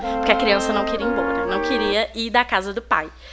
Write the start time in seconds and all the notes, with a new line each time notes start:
0.00 A3 C4 C5 F5
0.53 D#5
0.96 A#3 C#4 F4 C#5
1.47 D#4 G4